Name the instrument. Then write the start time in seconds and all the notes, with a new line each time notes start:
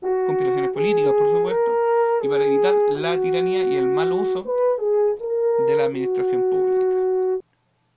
horn
0.02 F#4
0.74 G#4
1.47 A#4
2.21 G#4
2.95 F#4
4.45 B4
4.78 G#4
5.20 A#4
5.93 F#4